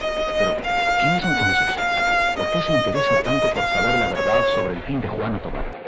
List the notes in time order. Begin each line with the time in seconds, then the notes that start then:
0.00 D#5
0.63 F5
1.21 F#5
1.77 F5
2.36 D#5
2.94 C#5
3.25 D#5
3.55 F5
4.14 C#5